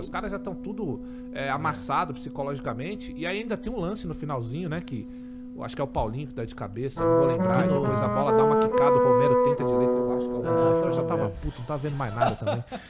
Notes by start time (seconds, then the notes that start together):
0.00 B3
6.96 E3
7.37 F#3
7.81 G#3
8.25 A3
8.70 B3
9.56 B2
10.43 E3